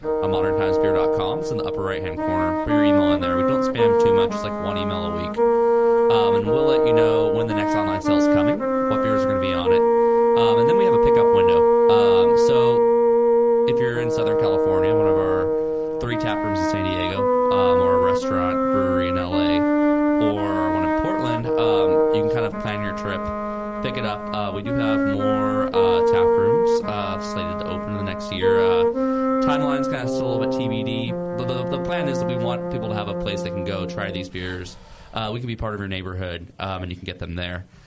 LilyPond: \new Staff \with { instrumentName = "bassoon" } { \time 4/4 \tempo 4 = 56 dis2 dis'8 d'8 c'8 ais8 | gis4 ais4 dis4 dis'8 d'8 | c'4 ais2.~ | ais4 dis2 dis'4 |
b4 c'4 d'4 dis'4 | dis4 gis2 cis'8 c'8 | ais4 gis4. ais8 c'4 | c4 f2. | }